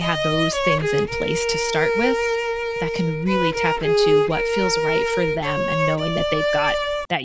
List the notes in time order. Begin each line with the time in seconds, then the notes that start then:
0.00 D#5
0.52 C#5
0.81 G#4
1.07 A#4
3.26 B4
3.53 A#4
3.82 G#4
4.30 A#4
5.42 C#5
5.98 D5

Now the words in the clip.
have those things in place to start with, that can really tap into what feels right for them and knowing that they've got that